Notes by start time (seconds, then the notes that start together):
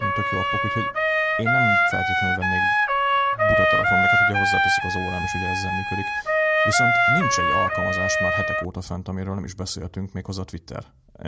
0.00 C#5
0.94 D#5
1.45 F5
1.90 F#5
2.40 G#5
2.87 C#5
3.38 D#5
3.83 F5
4.33 G5
4.80 G#5
6.25 D#5
6.72 F5
7.20 C#5
7.68 D#5